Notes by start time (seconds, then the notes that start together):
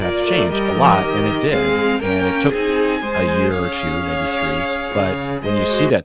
0.00 A#3 F4 A#4 D5
0.25 A3
0.50 G3 G4 D#5
0.74 F3
0.98 D#3
1.50 G#3 C4 G#4 F5
1.99 A#3 C#4 A#4 G5
2.48 C4 D#4 G#4 G#5
3.01 G#3 G#4 C5
3.49 C#4 C#5 F5
4.93 C#3
5.42 G#3 C5 D#5
5.69 F#4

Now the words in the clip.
have to change a lot, and it did. And it took a year or two, maybe three. But when you see that